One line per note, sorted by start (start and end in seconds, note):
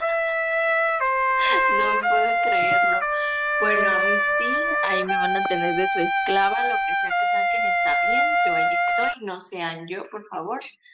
0.00 1.00 E5
1.00 2.02 C5
2.02 3.00 F5
3.00 5.04 D5
5.07 7.10 G5
7.10 9.13 F5